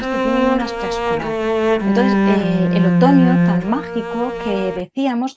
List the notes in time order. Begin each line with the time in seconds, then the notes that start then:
0.00 C4
0.61 A#3
1.22 A3
1.80 G3
2.41 F3
3.62 A#3